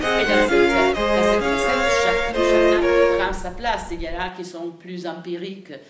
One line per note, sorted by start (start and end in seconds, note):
0.00 0.25 C4
0.00 0.25 G#4
0.00 0.23 D#5
0.00 0.47 F#5
0.25 0.48 G#3
0.25 0.49 D#4
0.25 0.50 C5
0.47 0.95 C#4
0.47 0.72 F4
0.47 0.68 G#4
0.47 0.93 F5
0.68 0.95 F#4
0.68 0.91 A#4
0.93 1.40 G#3
0.93 1.85 G#4
0.93 1.42 C5
0.93 1.39 D#5
1.40 1.63 C#4
1.40 2.32 C#5
1.40 2.34 F5
1.65 1.87 C4
1.85 2.33 A#3
1.85 2.32 A#4
2.32 2.79 A3
2.32 3.28 F4
2.32 2.78 C5
2.32 2.81 D#5
2.79 3.26 A#3
2.79 3.27 A#4
2.79 3.28 C#5